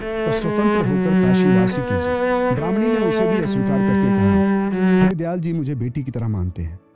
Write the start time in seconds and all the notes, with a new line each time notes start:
0.00 A3
0.42 G#3
0.84 F#3
1.71 B3
2.57 A3
3.44 G3
4.71 F#3